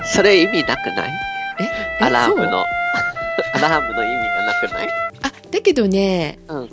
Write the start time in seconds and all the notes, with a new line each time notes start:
0.00 E5
0.76 G5
1.56 E5
2.36 F5
3.15 E5
3.91 F5
4.70 E5